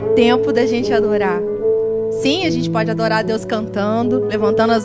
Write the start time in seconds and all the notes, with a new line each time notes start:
0.00 A3
0.81 G#3
1.59 A3
2.41 E3
3.21 F#3
4.00 G#3
4.38 A3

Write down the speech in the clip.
tempo da gente adorar. Sim, a gente pode adorar a Deus cantando, levantando as